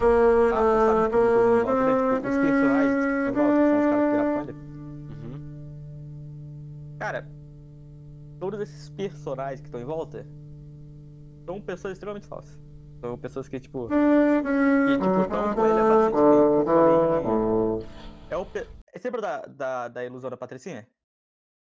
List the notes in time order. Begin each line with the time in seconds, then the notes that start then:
0.00 A#3
0.54 A3
1.11 A#3
1.65 C4
2.22 C#4
3.33 D4
4.44 D3
13.88 D4
14.43 C#4
14.99 F#3
15.29 G#3
15.55 A3
16.12 D3
16.65 E3
17.23 A2